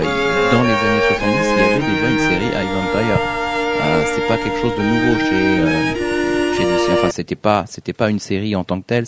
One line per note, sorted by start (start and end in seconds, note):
0.00 0.33 C#4
0.00 0.59 G#4
0.00 1.20 C#5
0.00 0.62 F5
0.33 0.59 C4
0.59 1.18 A#3
0.59 1.18 A#4
0.59 1.19 G5
1.18 1.78 G#3
1.18 2.37 D#4
1.18 1.79 C5
1.18 1.78 G#5
1.78 2.38 D#3
1.78 6.54 A#4
1.78 2.39 G5
2.39 4.77 A#3
2.39 4.78 D4
2.39 4.77 F5
4.77 5.95 D#4
4.77 5.65 G5
5.65 5.94 G#5
5.94 6.56 D4
5.94 7.11 F4
5.94 7.11 A#5
6.56 7.11 A#3
6.56 7.11 D5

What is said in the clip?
dans les années 70, il y avait déjà une série High Vampire. C'est pas quelque chose de nouveau chez chez DC. Enfin, c'était pas c'était pas une série en tant que telle.